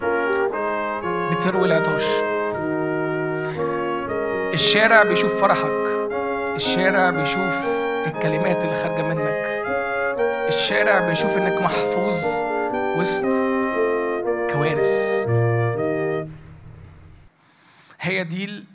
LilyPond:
<<
  \new Staff \with { instrumentName = "trumpet" } { \time 4/4 \tempo 4 = 118 ais'4 c''4 cis''4 ais'4 | c''4 ais'2 cis''4 | dis''1 | f''4 fis''4 f''4 g''4 |
gis''2 dis''4 f''4 | g''4 gis''4 g''4 f''4~ | f''4 g''4 dis''2 | d''4 dis''4 d''4 dis''4 | }
  \new Staff \with { instrumentName = "horn" } { \time 4/4 f'8 g'8 gis'2 ais'4~ | ais'8 gis'8 fis'2 f'4 | ais'4 gis'2.~ | gis'2. ais'4 |
c''2. cis''4~ | cis''4 c''4 g'4 c''4 | ais'8 gis'8 g'2 f'4~ | f'4 g'4 f'4 g'4 | }
  \new Staff \with { instrumentName = "trombone" } { \time 4/4 cis'4 dis'4 f'4 dis'4~ | dis'2. cis'4~ | cis'2 c'2 | cis'4 dis'4 cis'2 |
dis'2 gis'2 | ais'4 dis'2. | d'2 c'2 | ais1 | }
  \new Staff \with { instrumentName = "tuba" } { \time 4/4 ais4 gis4 f4 g4 | gis4 dis2 ais4 | gis8 fis8 gis2. | cis'4 c'4 cis'4 ais4 |
gis2. cis'4 | ais4 gis4 ais4 gis4 | ais4 b4 c'4 a4 | ais4 g4 ais,4 dis4 | }
>>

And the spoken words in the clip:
بتروي العطاش. الشارع بيشوف فرحك الشارع بيشوف الكلمات اللي خارجة منك الشارع بيشوف إنك محفوظ وسط كوارث. هي دي